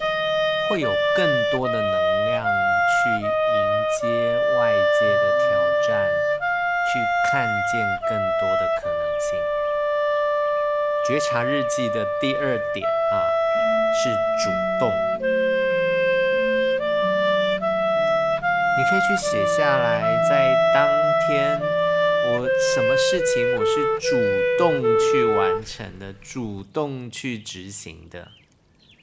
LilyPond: \new Staff \with { instrumentName = "clarinet" } { \time 4/4 \tempo 4 = 75 dis''4 d''4 dis''4 f''4 | dis''4 d''2. | f''2 e''4 d''4~ | d''1 |
e''2. c''4~ | c''4 d''4 e''4 f''4 | d''4 e''2 d''4 | c''4 b'8 a'8 b'4 a'4 | }